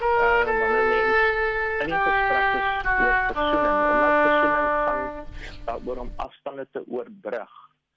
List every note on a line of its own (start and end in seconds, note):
0.00 0.45 A#4
0.45 1.88 A4
1.90 2.84 G4
2.84 3.31 F#4
3.35 5.25 D4